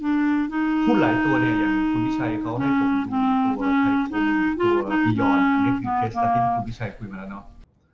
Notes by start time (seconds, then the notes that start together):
0.00 D4
0.49 D#4
2.56 C#4
3.08 C4
3.57 C#4
4.09 D#4
4.56 F4
4.87 D#4
5.13 C#4
5.81 B3
6.13 A#3